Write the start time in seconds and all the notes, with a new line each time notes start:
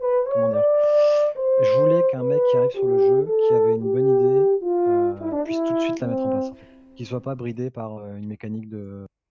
0.00 B4
0.26 C#5
0.52 D5
1.35 C5
2.18 B4
2.74 G4
3.25 A4
3.80 G4
4.60 F4
5.20 E4
5.32 D4
5.44 E4
6.00 C4